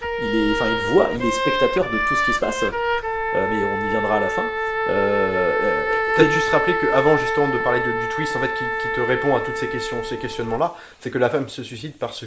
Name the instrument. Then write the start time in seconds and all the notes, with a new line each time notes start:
oboe
0.01 A#4
1.19 C5
1.82 D5
2.41 C5
2.71 A#4
3.02 A4